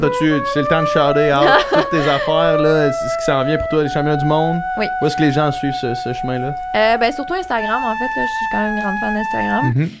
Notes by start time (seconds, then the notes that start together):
0.01 B4
0.29 C#5
0.54 D5
1.04 E5
1.36 D5
1.62 C#5
2.19 D5
2.72 E5
3.78 F#5
7.56 A5
8.64 G#5
9.16 A5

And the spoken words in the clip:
T'as-tu, c'est le temps de shouter out toutes tes affaires, là, c'est ce qui s'en vient pour toi, les championnats du monde? Oui. Où est-ce que les gens suivent ce, ce chemin-là? Euh, ben, surtout Instagram, en fait, là, je suis quand même une grande fan d'Instagram. Mhm.